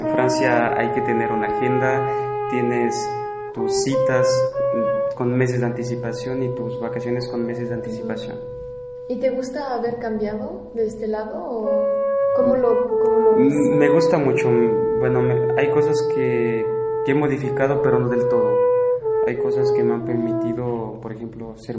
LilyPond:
\new Staff \with { instrumentName = "horn" } { \time 4/4 \tempo 4 = 93 dis'4 gis'2.~ | gis'4. g'8 c''4 cis''4 | b'1~ | b'1~ |
b'2 cis''4. b'8 | a'4 b'4 a'2~ | a'2. gis'8 a'8 | b'4. a'8 gis'4 e'4 | }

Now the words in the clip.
En Francia hay que tener una agenda, tienes tus citas con meses de anticipación y tus vacaciones con meses de anticipación. ¿Y te gusta haber cambiado de este lado o cómo lo, cómo lo ves? Mm, me gusta mucho. Bueno, hay cosas que, que he modificado, pero no del todo. Hay cosas que me han permitido, por ejemplo, ser